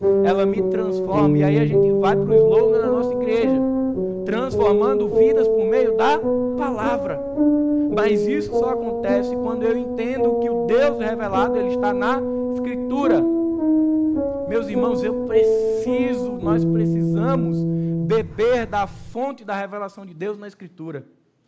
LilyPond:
\new Staff \with { instrumentName = "tuba" } { \time 4/4 \tempo 4 = 106 g4 fis4 d4 g4 | a4 b4 c'4 fis4 | gis4 a2 b4 | cis'4 d'4 gis4 ais4 |
b2 ais2 | b2. e'4 | dis'4 cis'4 b4 a4 | b4 e2. | }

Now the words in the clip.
Ela me transforma. E aí a gente vai para o slogan da nossa igreja: transformando vidas por meio da palavra. Mas isso só acontece quando eu entendo que o Deus revelado ele está na Escritura. Meus irmãos, eu preciso, nós precisamos beber da fonte da revelação de Deus na Escritura.